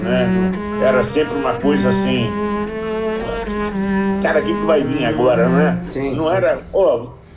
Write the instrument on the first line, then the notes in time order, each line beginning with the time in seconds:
cello
0.00 F#3
0.55 G#3
1.07 A#3
1.62 G3
2.16 G#3
2.67 A3
3.21 A#3
3.46 G#3
3.72 G3
4.29 G#3
4.79 D#3
5.32 F3